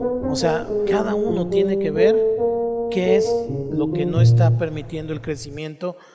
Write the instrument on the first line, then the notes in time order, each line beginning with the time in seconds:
tuba
0.00 B3
0.22 C4
0.40 A#3
0.68 G#3
0.85 G3
1.06 G#3
1.28 F3
1.50 G3
1.95 A3
2.37 A#3
3.05 A3
3.25 A#3
3.48 C#3
3.68 D#3
3.91 F3
4.15 A#2